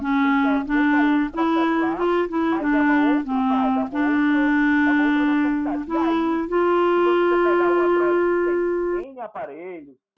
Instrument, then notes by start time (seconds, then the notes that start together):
clarinet
0.00 C#4
0.65 D4
1.34 E4
1.96 F4
2.28 E4
2.60 D4
3.24 C4
3.91 D4
5.87 E4
6.48 F4